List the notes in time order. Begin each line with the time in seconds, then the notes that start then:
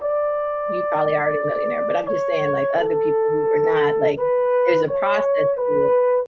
0.00 D5
2.06 C#5
2.78 A4
4.17 B4
4.87 C#5
5.57 B4